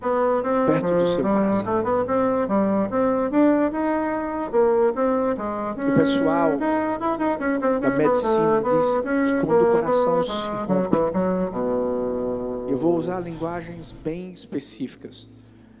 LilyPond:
\new Staff \with { instrumentName = "bassoon" } { \time 4/4 \tempo 4 = 146 b4 c'4 f4 g4 | a8 b8 c'4 g4 c'4 | d'4 dis'2 ais4 | c'4 gis4 cis'2 |
dis'4 e'8 dis'8 cis'8 c'8 cis'8 b8 | a4 b4 cis'4 ais4 | b4 gis4 fis8 e8 fis4 | b,1 | }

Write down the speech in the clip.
perto do seu coração. O pessoal da medicina diz que quando o coração se rompe, eu vou usar linguagens bem específicas,